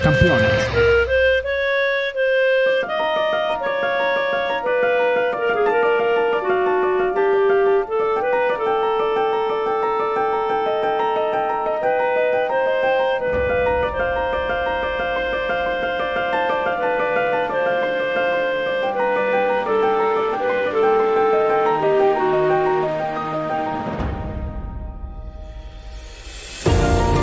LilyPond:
\new Staff \with { instrumentName = "clarinet" } { \time 4/4 \tempo 4 = 84 c''4 ais'8 c''8 cis''4 c''4 | dis''4 cis''4. b'4 ais'16 gis'16 | ais'4 fis'4 g'4 a'8 b'8 | a'1~ |
a'8 b'4 c''4 b'4 c''8~ | c''2.~ c''8 b'8~ | b'8 c''2 b'4 a'8~ | a'8 b'8 a'4. g'8 fis'4 | }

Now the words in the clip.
campeones.